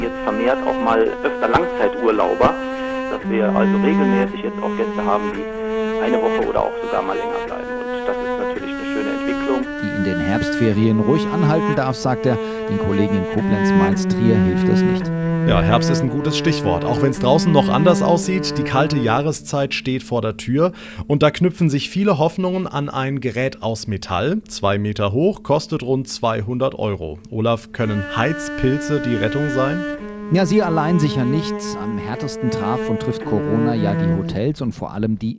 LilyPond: \new Staff \with { instrumentName = "cello" } { \time 4/4 \tempo 4 = 56 c'4 b4 c'4 g4 | gis4 a4 ais4 b4 | cis'4 d'4 gis4 a4~ | a8 g8 fis4 e4 d4 |
g4 d4 a2~ | a1~ | a2 d'2 | gis2 a4 d8 e8 | }